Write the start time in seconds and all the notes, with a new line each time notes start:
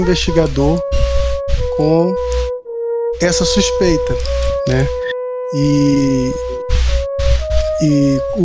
0.00 A#4
0.26 B4
0.55 C#5
1.57 B4
2.65 A#4
3.17 B4
4.22 C#5
4.73 B4
6.85 C#5
7.38 D#5
7.88 C#5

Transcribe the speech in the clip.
investigador com essa suspeita, né? E, e o